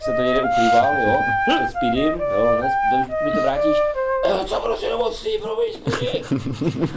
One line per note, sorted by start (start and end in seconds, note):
0.00 0.43 D#5
0.43 0.82 F5
0.82 1.70 G5
1.74 1.94 F5
1.94 2.16 D#5
2.18 2.61 D5
2.61 3.05 G5
3.08 3.52 D#5
3.53 3.94 D5
3.94 4.38 C5